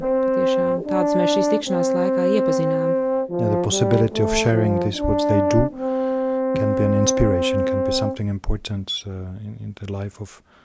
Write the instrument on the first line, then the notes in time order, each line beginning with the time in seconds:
horn
0.00 C4
0.84 D4
1.64 C4
3.28 F3
3.68 G3
4.11 A3
4.51 F3
4.93 D4
5.72 C4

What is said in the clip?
Patiešām tādus mēs šīs tikšanās laikā iepazinām. Yeah, the possibility of sharing this, what they do, can be an inspiration, can be something important uh, in, in the life of